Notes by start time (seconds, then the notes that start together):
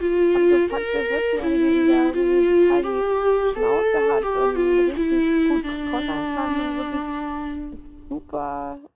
0.00 F4
0.69 A#4
1.42 E4
2.13 F4
2.83 G4
3.55 A4
4.22 G4
4.55 F4
4.96 E4
5.62 D4